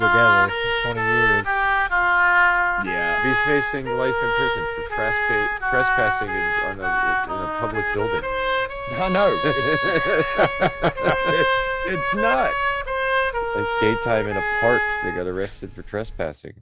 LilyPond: \new Staff \with { instrumentName = "oboe" } { \time 4/4 \tempo 4 = 126 f'4 ais'4 a'4 g'4 | f'2 gis'2 | ais'2~ ais'16 gis'4. fis'16~ | fis'4~ fis'16 gis'4 fis'4 dis'8.~ |
dis'16 gis'8 ais'8 c''4 cis''4.~ cis''16~ | cis''2. c''4~ | c''4 cis''8 c''8 cis''4 c''4 | ais'2 gis'2 | }